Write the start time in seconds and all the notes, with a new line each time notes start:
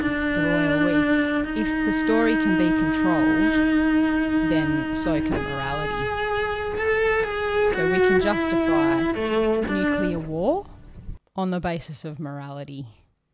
0.00 D4
1.44 D#4
5.35 G#4
6.78 A4
7.23 G#4
7.73 F#4
8.20 E4
9.14 A3
9.67 D4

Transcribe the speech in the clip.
the royal we, if the story can be controlled, then so can morality. So we can justify nuclear war on the basis of morality